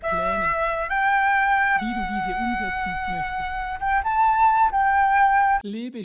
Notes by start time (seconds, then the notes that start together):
0.02 E5
0.89 G5
1.78 F#5
3.80 G5
4.03 A5
4.71 G5